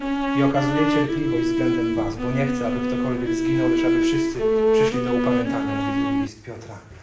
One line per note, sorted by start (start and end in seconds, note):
0.00 0.54 C#4
0.54 1.08 D4
1.08 2.17 E4
2.17 3.25 B3
3.25 4.34 E4
4.39 4.91 A3
4.91 5.44 B3
5.44 6.26 C#4